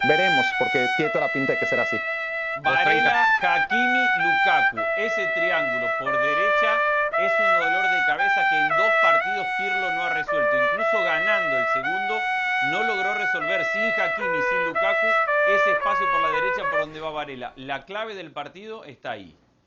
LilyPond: \new Staff \with { instrumentName = "trumpet" } { \time 4/4 \tempo 4 = 114 g''4 fis''4 e''2~ | e''4 g''4 a''8 g''8 fis''4 | g''4 e''2~ e''8 d''8~ | d''4. e''4 fis''4 g''8~ |
g''8 e''4 fis''2 d''8~ | d''8 e''2 fis''4.~ | fis''4. e''4. b'4 | e''4 d''4 cis''4 b'8 cis''16 d''16 | }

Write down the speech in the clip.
Veremos, porque tiene toda la pinta de que será así. Varela, Hakimi, Lukaku. Ese triángulo por derecha es un dolor de cabeza que en dos partidos Pirlo no ha resuelto. Incluso ganando el segundo, no logró resolver sin Hakimi, sin Lukaku, ese espacio por la derecha por donde va Varela. La clave del partido está ahí.